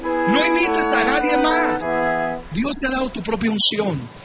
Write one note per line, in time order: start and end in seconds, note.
0.00 0.62 B3
0.00 1.20 E4
0.00 0.60 G#4
0.00 0.60 G#5
0.60 1.19 A3
0.60 1.21 C#5
0.60 1.80 F#5
1.19 1.79 B3
1.19 1.81 D#4
1.19 1.48 B4
1.48 1.78 A4
1.79 2.39 E3
1.79 2.42 B3
1.79 2.39 G#4
1.79 2.40 E5